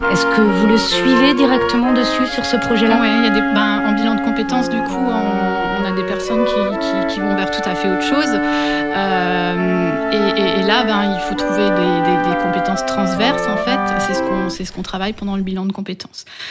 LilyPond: <<
  \new Staff \with { instrumentName = "flute" } { \time 4/4 \tempo 4 = 132 ais'2 c''4 cis''4 | dis''4 f''2.~ | f''4.~ f''16 gis''4 fis''4~ fis''16~ | fis''8. cis''4 d''4 e''4 fis''16~ |
fis''1~ | fis''4 e''2. | fis''4 d''4 g''4 f''4 | e''4 d''2 c''4 | }
  \new Staff \with { instrumentName = "oboe" } { \time 4/4 f'4 ais'4 a'4 ais'4 | gis'1~ | gis'2~ gis'8. ais'4~ ais'16~ | ais'4.~ ais'16 b'4 a'4~ a'16~ |
a'1~ | a'1~ | a'4 g'2.~ | g'4 a'4 g'2 | }
  \new Staff \with { instrumentName = "clarinet" } { \time 4/4 cis'2 f'2 | dis'4 cis'2.~ | cis'1~ | cis'8. fis'2 e'4 d'16~ |
d'1~ | d'4 cis'2. | d'1 | c'4. b16 a16 b4 e'4 | }
  \new Staff \with { instrumentName = "bassoon" } { \time 4/4 ais4 fis4 f4 ais4 | c'4 cis'2.~ | cis'4.~ cis'16 f4 fis4~ fis16~ | fis4.~ fis16 b4 cis'4 d'16~ |
d'4.~ d'16 d2~ d16~ | d4 a2. | d'4 b2. | c'4 f4 g4 c4 | }
>>